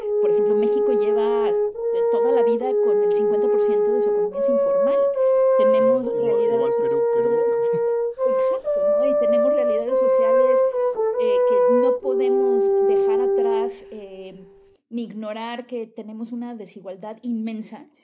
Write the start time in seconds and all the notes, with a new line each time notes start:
0.00 G#4
1.74 A#4
2.59 G#4
4.31 C#5
5.15 C5
6.03 A#4
8.17 C5
8.64 D5
9.87 C5
10.72 B4
10.95 A4
11.13 B4
12.02 G4